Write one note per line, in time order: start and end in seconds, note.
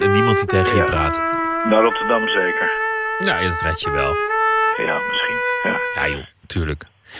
0.00 0.46 G4
0.48 0.94 F#4
0.94 1.89 E4
1.89 3.80 A4
3.83 4.29 G#4
4.29 4.74 A4
4.74 6.16 B4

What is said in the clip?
En niemand die tegen je praat. Naar Rotterdam zeker. Nou, ja, dat red je wel. Ja, misschien. Ja. Ja joh, tuurlijk.